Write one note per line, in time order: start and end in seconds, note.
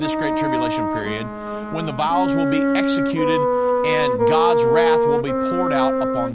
0.00 1.03 D#4
1.03 2.09 G#3
2.09 3.14 C#4
3.15 4.17 B3
4.17 5.22 A#3
5.25 6.30 C4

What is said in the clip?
this Great Tribulation period when the vials will be executed and God's wrath will be poured out upon